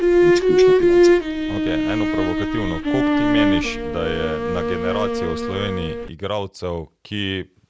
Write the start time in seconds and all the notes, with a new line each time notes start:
0.00 F4
0.40 F#4
0.80 F4
1.21 D#4
2.83 D4
3.63 A#3